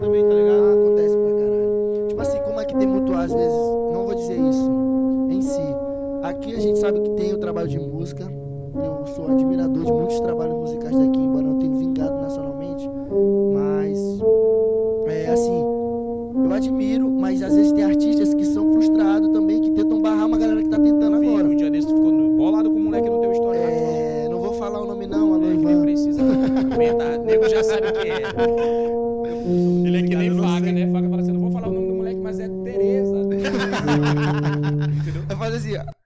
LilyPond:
\new Staff \with { instrumentName = "tuba" } { \time 4/4 \tempo 4 = 55 gis2 cis'8 c'8 ais4 | c'4 cis'4 gis4 cis4 | cis'8 c'8 ais4 c'4 cis'4 | g4 a4 ais4 c'4 |
d'4 dis'2 d'4 | dis'4 ais2 dis'8 d'8 | c'8 ais8 a4 ais4 f4~ | f4 fis4 g4 d4 | }